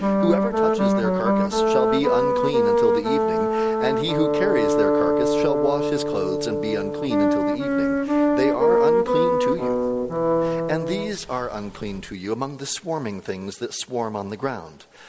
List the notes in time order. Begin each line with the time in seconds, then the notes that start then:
0.00 G3
0.51 A3
0.77 G3
1.02 F#3
1.23 G3
1.50 A3
2.02 B3
2.51 A#3
3.03 A3
4.06 D3
7.08 D4
7.57 C#4
8.06 D4
8.58 A#3
9.05 B3
9.57 B2
10.08 E3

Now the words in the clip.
Whoever touches their carcass shall be unclean until the evening, and he who carries their carcass shall wash his clothes and be unclean until the evening. They are unclean to you. And these are unclean to you among the swarming things that swarm on the ground